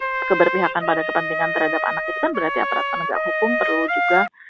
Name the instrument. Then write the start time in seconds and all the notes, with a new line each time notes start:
trumpet
0.00 C5
0.80 D#5
2.34 C#5
3.13 D#5
3.87 F5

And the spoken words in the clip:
keberpihakan pada kepentingan terhadap anak itu kan berarti aparat penegak hukum perlu juga